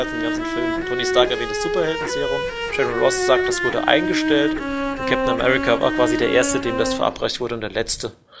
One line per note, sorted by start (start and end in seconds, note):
0.00 0.39 D#4
0.39 0.80 E4
0.81 1.23 F#4
1.25 1.84 G#4
1.84 2.05 A#4
2.08 2.49 B4
2.49 2.70 A#4
2.70 2.91 G#4
2.91 3.52 F#4
3.52 3.73 F4
3.73 4.57 D#4
4.58 4.97 C#4
4.97 5.39 C4
5.40 5.81 C#4
5.81 6.23 D#4
6.23 6.63 C#4
6.63 7.05 C4